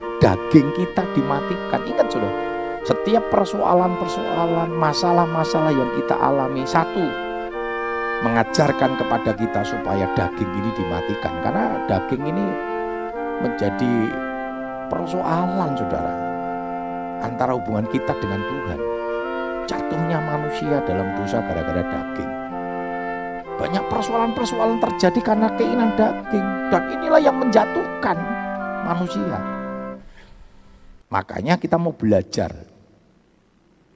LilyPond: <<
  \new Staff \with { instrumentName = "flute" } { \time 4/4 \tempo 4 = 64 d''4 dis''4 f''4 dis''4 | f''4 d''2 f''4 | g''2 f''8 g''8 gis''4 | g''4 f''2 e''4 |
f''2. c''4 | d''8 e''8 f''2 e''4 | f''4 g''4 a''4 f''4 | e''4 d''2 c''4 | }
  \new Staff \with { instrumentName = "oboe" } { \time 4/4 ais'1 | c''4 ais'2 c''4 | d''4 c''4 gis'8 ais'8 c''4~ | c''8 ais'8 a'4 g'2 |
a'2. c''4 | ais'4 a'4 g'2 | a'4 c''2 b'4 | g'4 a'4 g'8 f'8 e'4 | }
  \new Staff \with { instrumentName = "clarinet" } { \time 4/4 f'4 g'4 f'4 g'4 | f'1~ | f'4 e'4 f'2 | e'4 f'4 d'4 c'4~ |
c'2. f'4~ | f'2 d'4 c'4~ | c'4 g'4 f'4 d'4 | c'2 b4 g4 | }
  \new Staff \with { instrumentName = "bassoon" } { \time 4/4 ais4 g4 d4 dis4 | a4 ais2 a4 | ais4 c'4 cis'4 c'8 ais8 | c'4 d'8 a8 ais8 g8 c'8 c8 |
f2. a4 | ais8 c'8 d'8 a8 ais8 g8 c'8 c8 | f4 e4 f4 g4 | c'4 f4 g4 c4 | }
>>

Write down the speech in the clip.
daging kita dimatikan. Ingat sudah, setiap persoalan-persoalan, masalah-masalah yang kita alami, satu, mengajarkan kepada kita supaya daging ini dimatikan. Karena daging ini menjadi persoalan saudara. Antara hubungan kita dengan Tuhan. Jatuhnya manusia dalam dosa gara-gara daging. Banyak persoalan-persoalan terjadi karena keinginan daging. Dan inilah yang menjatuhkan manusia. Makanya kita mau belajar